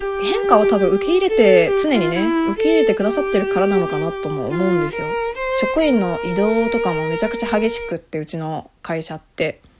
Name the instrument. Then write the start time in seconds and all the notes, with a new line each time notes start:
violin
0.00 G4
1.28 A4
1.67 G4
1.93 F4
2.15 E4
2.56 A4
2.99 G4
4.49 F4
4.91 A#4
5.35 C5
5.80 A#4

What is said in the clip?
変化を多分受け入れて常にね受け入れてくださってるからなのかなとも思うんですよ職員の移動とかもめちゃくちゃ激しくってうちの会社って。